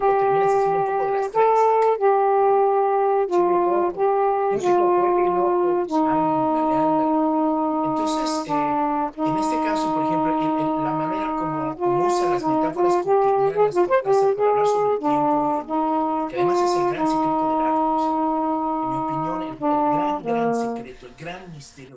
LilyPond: \new Staff \with { instrumentName = "saxophone" } { \time 4/4 \tempo 4 = 92 g'2 a'4 g'4~ | g'4 f'4 g'4 f'4~ | f'4 dis'2.~ | dis'4 d'4 dis'2~ |
dis'2 f'4 dis'8 f'8 | g'8. gis'16 f'16 c''16 g'8 gis'4 d'4 | dis'4 f'4 dis'2~ | dis'2 d'4 ais4 | }